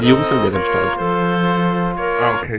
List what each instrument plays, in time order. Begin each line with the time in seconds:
0.00 cello C4, trombone D#4, clarinet A4, oboe D#5
0.50 cello A#3, trombone F4, clarinet A#4, oboe C#5
0.97 cello F3, clarinet A4, oboe C5
1.96 cello A#3, clarinet A#4, oboe C#5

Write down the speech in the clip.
die Jungs sind nicht am Start. Ah, okay.